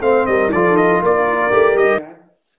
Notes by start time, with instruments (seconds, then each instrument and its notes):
0.00 tuba A3, trombone C4, horn C5, trumpet F5
0.26 tuba G3, horn A#4, trumpet D#5
0.51 tuba F3, trombone F4, horn A4, trumpet D5
0.76 trumpet D#5
1.01 tuba A#3, horn A#4, trumpet D5
1.51 tuba A3, trombone G4
1.74 tuba G3, trumpet D#5